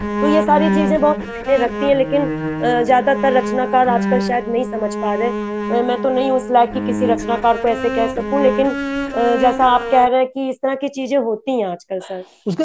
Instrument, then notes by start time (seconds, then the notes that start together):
cello
0.00 G#3
0.47 G3
0.96 G#3
1.24 A#3
1.45 C4
1.68 G#3
1.92 D#3
2.86 G#3
3.86 G3
4.32 G#3
6.71 G#2
7.21 G#3
7.43 A#3
7.68 C4
8.18 G#3
8.65 C#4
9.11 C4
9.63 A#3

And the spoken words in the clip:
तो ये सारी चीज़ें हाँ। बहुत मायने रखती हैं लेकिन ज़्यादातर रचनाकार आजकल शायद नहीं समझ पा रहे। मैं तो नहीं हूँ उस लायक कि किसी रचनाकार को ऐसे कह सकूँ लेकिन जैसा आप कह रहे हैं कि इस तरह की चीज़ें होती हैं आजकल सर। उसका